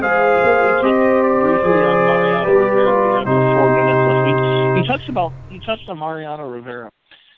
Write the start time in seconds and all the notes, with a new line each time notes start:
0.00 G#3 G#4 C5 F5
0.43 A#3
0.81 C4 G4 D#5
1.22 D5
1.62 F3 G#4
2.42 G3 G4 B4
2.85 F4
3.24 C3 D#4 G4 C5